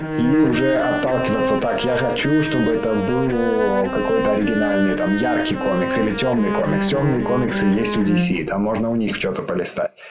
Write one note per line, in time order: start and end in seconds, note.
0.00 0.53 D#3
0.53 0.79 D#4
0.79 1.07 D4
1.10 1.62 C4
1.62 2.18 A#3
2.21 2.74 D#4
2.74 3.30 A#3
3.31 3.85 B3
3.85 4.40 C4
4.42 4.97 D4
4.98 5.53 D#4
5.53 6.09 C4
6.11 6.36 A#3
6.36 6.64 G#3
6.65 6.92 G3
6.92 7.19 D#3
7.20 7.48 G#3
7.50 7.77 G3
7.77 8.05 G#3
8.06 8.33 F3